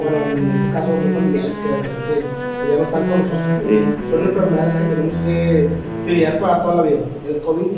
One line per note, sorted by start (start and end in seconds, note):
0.00 0.36 A3
0.39 0.75 G3
0.76 1.48 F#3
1.48 1.84 G#3
1.86 2.21 A#3
2.21 2.93 B3
2.93 3.28 F#3
3.28 3.62 E3
3.62 3.98 D3
4.00 4.36 B2
4.37 5.09 E3
5.10 5.83 E2
5.85 6.57 A2